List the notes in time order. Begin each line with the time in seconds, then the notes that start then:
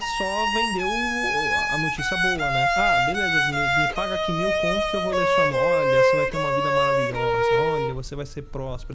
0.00 A#5
0.78 G#5
1.98 F#5
2.39 F5
3.14 F#5
3.52 F5
3.95 D#5
5.12 C#5
5.51 C5
6.33 C#5
7.14 A#4